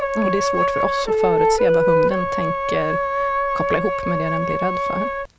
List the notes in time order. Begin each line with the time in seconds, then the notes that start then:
0.00 C#5
1.06 A4
1.57 B4
2.10 C#5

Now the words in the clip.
Och mm. det är svårt för oss att förutse vad hunden tänker koppla ihop med det den blir rädd för.